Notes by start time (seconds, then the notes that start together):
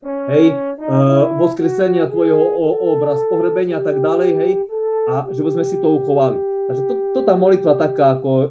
0.03 C#4
0.78 D#4
1.06 E4
1.58 F#4
2.08 G#4
2.62 A4
3.67 G4
4.68 A4
5.23 G4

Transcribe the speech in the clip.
Hej, e, voskresenia tvojho obraz, pohrebenia a tak ďalej, hej, a že by sme si to uchovali. Takže to, to tá molitva taká, ako